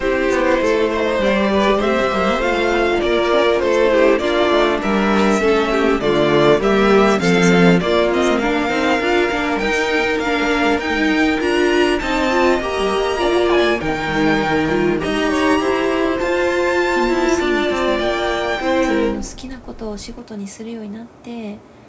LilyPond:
<<
  \new Staff \with { instrumentName = "violin" } { \time 4/4 \tempo 4 = 100 c''2 d''4 e''4 | f''4 d''4 c''4 d''4 | e''2 d''4 e''4 | f''4 d''8 dis''8 f''2 |
g''4 f''4 g''4 ais''4 | a''4 ais''4. gis''8 g''4~ | g''4 ais''2 a''4~ | a''2 g''2 | }
  \new Staff \with { instrumentName = "violin" } { \time 4/4 g'4 a'8 c''4 b'8 c''4~ | c''4 ais'4 a'8 g'8 f'4 | ais'4 a'8 g'8 f'4 g'4 | a'4 f'4 ais'2~ |
ais'1 | dis''2 d''4 ais'4~ | ais'4 dis''8 cis''8 c''2~ | c''4 d''2 c''8 ais'8 | }
  \new Staff \with { instrumentName = "viola" } { \time 4/4 e'2 g'2 | f'2~ f'8 e'8 d'4~ | d'4 cis'4 a4 ais4 | c'4 ais8 c'8 d'8 dis'8 f'8 d'8 |
dis'4 d'4 dis'4 f'4 | dis'8 f'8 g'4 f'4 dis'4~ | dis'8 f'8 g'2 f'4~ | f'2. e'4 | }
  \new Staff \with { instrumentName = "cello" } { \time 4/4 c'8 b8 a4 g4 c'8 ais8 | a4 ais4 a4 ais8 a8 | g4 a4 d4 g4 | f4 ais4. c'8 d'8 ais8 |
dis'4 ais4 dis'4 d'4 | c'4 ais2 dis4~ | dis4 dis'4 e'4 f'4~ | f'8 e'8 d'8 c'8 ais4 c'4 | }
>>